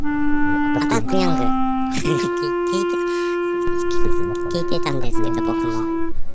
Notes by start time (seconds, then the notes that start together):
0.00 D4
1.02 C4
2.01 F4
5.10 E4